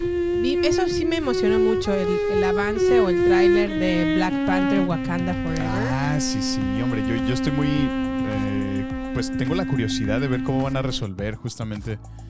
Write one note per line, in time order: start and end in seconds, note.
0.00 1.22 F4
1.22 1.83 F#4
1.84 2.75 G#4
2.75 3.05 F#4
3.05 3.66 F4
3.67 4.28 D#4
4.28 4.89 C#4
4.90 11.02 C4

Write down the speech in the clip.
Vi- Eso sí me emocionó mucho, el, el avance o el tráiler de Black Panther Wakanda Forever. Ah, sí, sí, hombre, yo, yo estoy muy, eh, pues tengo la curiosidad de ver cómo van a resolver justamente